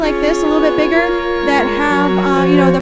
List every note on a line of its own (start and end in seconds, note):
0.00 0.44 C#4
0.00 1.87 F4
0.00 0.94 G#4
0.00 2.80 C#5
0.46 0.93 B3
0.94 1.40 A#3
0.94 2.33 A#4
1.41 1.88 G#3
1.87 2.32 F#3
1.87 2.80 F#4
2.32 2.79 F3
2.32 2.80 C5